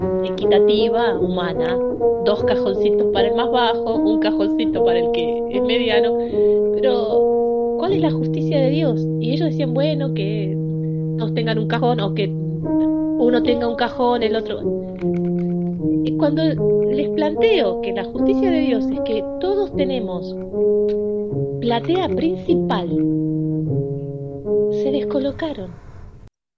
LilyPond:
\new Staff \with { instrumentName = "tuba" } { \time 4/4 \tempo 4 = 76 fis8 gis8 ais8 fis8 b8 ais8 b8 gis8 | ais4 dis'4 ais4 b8 ais8 | gis4 ais4 dis2~ | dis1 |
dis'4 cis'4 gis8 fis8 f4 | dis4 gis4 ais4 c'4 | cis'4 fis4 gis4 cis4 | fis8 f8 dis4 cis4 gis4 | }